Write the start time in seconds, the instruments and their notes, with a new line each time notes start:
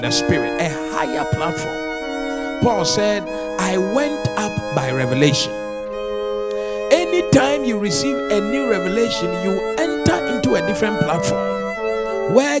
0.00 bassoon D4, horn F4 A#4, violin G#5
0.66 bassoon D#4, horn D#4, violin F#5
2.00 bassoon C#4
2.64 bassoon B3, horn B4
3.25 bassoon G#3, violin G#5
4.59 horn C5
5.90 horn G#4, violin D#5
7.83 bassoon C#4, horn C#5, violin E5
9.12 bassoon A3, horn A4
9.76 bassoon D4, horn D5, violin F#5
10.14 bassoon C#4
10.42 bassoon B3, horn D4, violin G5
10.78 bassoon A3, violin F#5
11.08 bassoon G3, horn B4, violin E5
11.74 bassoon A3, horn A4 C#5
12.09 horn G4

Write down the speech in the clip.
the Spirit, a higher platform. Paul said, I went up by revelation. Anytime you receive a new revelation, you enter into a different platform where